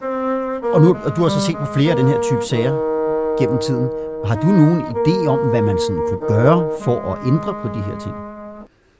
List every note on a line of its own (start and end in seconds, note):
0.00 0.61 C4
0.61 0.92 A#3
0.92 1.23 G#3
1.25 1.52 G3
1.52 1.82 G#3
1.84 2.46 A#3
2.49 4.32 D#3
4.32 4.93 D#4
4.93 6.17 A#3
6.20 6.79 D#3
6.79 8.64 G#3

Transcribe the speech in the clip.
Og nu og du har så set på flere af den her type sager gennem tiden. Har du nogen idé om, hvad man sådan kunne gøre for at ændre på de her ting?